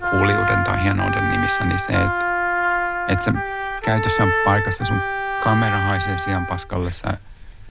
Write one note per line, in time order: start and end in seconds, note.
0.00 0.95 F4
0.98 1.91 G4
1.91 3.33 F4
3.33 3.81 G4
3.81 4.77 A4
4.79 6.69 G4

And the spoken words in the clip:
kuuliuden tai hienouden nimissä, niin se, että, että se käytössä paikassa, sun kamera haisee sijaan paskalle, sä